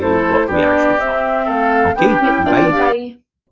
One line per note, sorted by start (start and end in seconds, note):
0.00 0.49 A3
0.00 0.49 E4
0.00 0.46 A4
0.00 0.50 C5
0.46 0.98 B3
0.46 0.97 D4
0.46 1.45 G4
0.46 0.99 D5
0.97 1.96 C4
0.97 1.47 C4
0.97 1.48 E5
1.45 1.95 A3
1.45 1.94 A4
1.45 1.94 F5
1.94 2.19 B3
1.94 2.21 D4
1.94 2.45 G4
1.94 2.68 G5
2.19 2.42 C#4
2.19 2.45 E4
2.42 2.92 D4
2.42 2.70 F4
2.42 2.93 D5
2.71 2.93 G4
2.71 2.93 F5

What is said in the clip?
you what we actually thought. Okay. Yep. Bye. Okay. Bye.